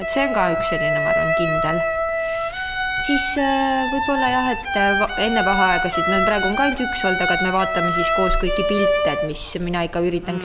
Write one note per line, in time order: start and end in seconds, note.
0.00 2.52 E5
2.52 3.36 F#5
3.36 4.63 A5
4.64 5.06 G5
5.08 5.92 F#5
5.92 6.32 E5
6.32 6.53 F#5
6.53 6.74 G5
6.78 7.58 F#5
7.58 8.42 E5
8.46 9.30 D5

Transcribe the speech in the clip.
et see on ka üks selline, ma arvan, kindel siis äh, võib-olla jah, et äh, enne vaheaegasid, no praegu on ka ainult üks olnud, aga et me vaatame siis koos kõiki pilte, et mis mina ikka üritan mm.